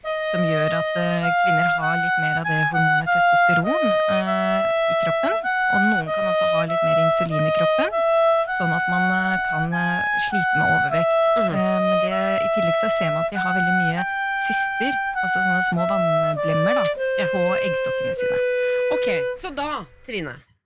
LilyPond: \new Staff \with { instrumentName = "clarinet" } { \time 4/4 \tempo 4 = 99 dis''2 f''4 fis''4 | gis''8 fis''8 f''4 dis''4 e''4~ | e''4 fis''4 dis''4 e''4 | dis''4 e''4 fis''2 |
gis''4 fis''4 e''4 dis''4 | e''2 fis''4 g''4~ | g''4 fis''4 e''4 d''4 | c''2 b'2 | }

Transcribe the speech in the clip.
som gjør at eh, kvinner har litt mer av det hormonet testosteron eh, i kroppen, og noen kan også ha litt mer insulin i kroppen, sånn at man kan slite med overvekt. Mm -hmm. men det, i tillegg så ser man at de har veldig mye syster, altså sånne små vannblemmer da, Ja. på eggstokkene sine. Ok, så da, Trine,